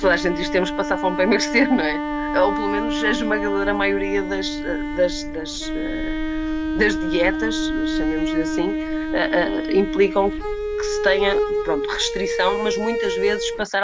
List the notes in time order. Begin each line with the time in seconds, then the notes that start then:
0.00 D4
5.59 D#4
10.40 G#4
11.99 A#4